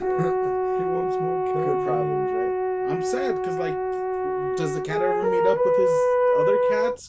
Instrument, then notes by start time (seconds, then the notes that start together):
horn
0.00 F#4
4.89 G#4
5.23 A#4
5.56 B4